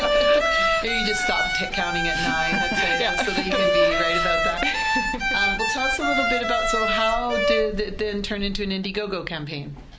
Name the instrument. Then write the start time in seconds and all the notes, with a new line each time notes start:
violin
0.00 D5
0.40 E5
0.86 F#5
1.71 G5
3.50 D5
3.91 E5
4.57 F5
4.63 G5
4.73 A5
5.20 G5
5.58 A5
5.78 G5
6.01 F5
6.42 E5
7.29 D5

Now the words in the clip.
Maybe you just stop t- counting at nine. That's right, Yeah. so that you can be right about that. Um, well, tell us a little bit about. So, how did it then turn into an Indiegogo campaign?